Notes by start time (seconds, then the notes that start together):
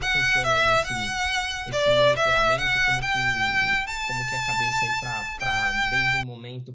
0.02 F#5
0.44 E5
0.84 F#5
1.72 D5
2.15 E5
2.58 F#5
3.01 G5
3.86 A5
5.40 G5